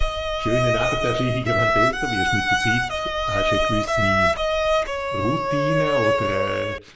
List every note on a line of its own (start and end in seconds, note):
0.00 1.43 D#5
1.46 1.93 E5
1.93 2.89 F#5
2.89 3.86 D#5
3.87 4.35 E5
4.36 4.84 D#5
4.86 6.78 C#5